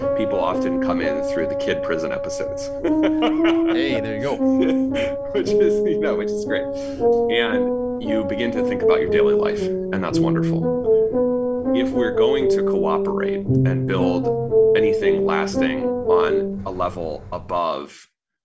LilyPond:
\new Staff \with { instrumentName = "tuba" } { \time 4/4 \tempo 4 = 116 cis'4 c'4 cis'2~ | cis'4. dis'4 e'4 cis'8~ | cis'8 c'4 cis'4 gis4.~ | gis8 cis'4 ais4 b4 cis'8~ |
cis'8 b8 a8 gis4 fis4 e8~ | e8 b8 a8 b4 c'8 b8 a8 | g2 c4 c'8 ais8 | a4 g4 c'8 b8 a8 g8 | }